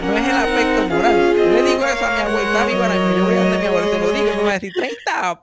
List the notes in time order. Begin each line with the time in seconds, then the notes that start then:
0.00 A#3 C#4 A#4 F#5
0.44 C4 D#4
0.88 C#4 F4 G#4 F5
1.36 C4 D#5
1.79 A#3 A#4 C#5 F5
2.25 G#3 F#5
2.69 F#3 D#5
3.61 G#3 G#4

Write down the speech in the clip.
No es el aspecto moral. Yo le digo eso a mi abuelo. Está vivo ahora mismo. Yo voy a donde mi abuelo se lo digo y me va a decir 30